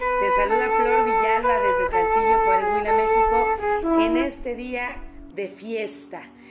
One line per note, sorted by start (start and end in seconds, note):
0.00 0.48 B4
0.49 1.42 A4
1.42 1.89 B4
1.92 2.60 A4
2.60 2.84 G#4
2.86 3.58 A4
3.58 3.82 G#4
3.83 4.30 E4